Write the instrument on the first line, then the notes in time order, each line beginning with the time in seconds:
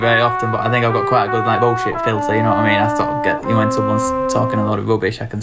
trombone
0.00 F#4
0.89 G4
1.27 F#4
1.93 E4
2.13 D4
3.43 C4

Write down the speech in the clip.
very often, but I think I've got quite a good like bullshit filter. You know what I mean? I sort of get you know, when someone's talking a lot of rubbish, I can